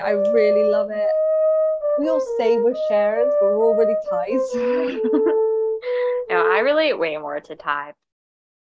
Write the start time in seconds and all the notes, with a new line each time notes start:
0.00 D5
0.92 D#5
1.81 D5
2.03 C5
2.26 A#4
2.71 D#5
3.15 D5
3.59 D#5
4.05 D5
4.28 C5
4.48 B4
4.93 A4
5.82 B4
6.27 A4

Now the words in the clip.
I really love it. We all say we're Chers, but we're all really Tais. No i relate way more to Tai